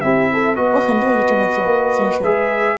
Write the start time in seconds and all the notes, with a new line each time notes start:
0.00 C4 E4 G4 E5
0.32 A4
0.55 B3 F#4 B4 D#5
1.64 A#3
2.22 G#3 G#4 E5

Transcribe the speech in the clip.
我很乐意这么做，先生，